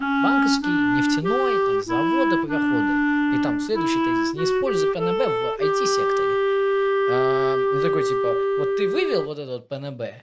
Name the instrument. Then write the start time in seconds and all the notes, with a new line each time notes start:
clarinet
0.00 C#4
0.60 D4
1.22 G4
1.86 E4
2.46 D4
3.73 E4
4.34 F#4
4.64 G4
4.96 A4
5.58 G4